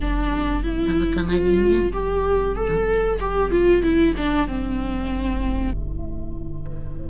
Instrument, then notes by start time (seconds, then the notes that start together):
viola
0.00 D4
0.63 E4
1.28 F4
1.93 G4
2.55 A4
3.19 G4
3.50 F4
3.82 E4
4.17 D4
4.47 C4